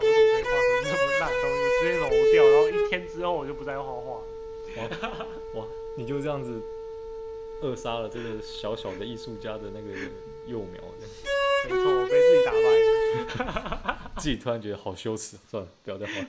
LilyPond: \new Staff \with { instrumentName = "violin" } { \time 4/4 \tempo 4 = 144 a'4 b'4 cis''4 b'4~ | b'4 a'4. gis'8 a'4~ | a'1~ | a'1~ |
a'1~ | a'1~ | a'2. cis''4 | fis'4 b'4 a'2 | }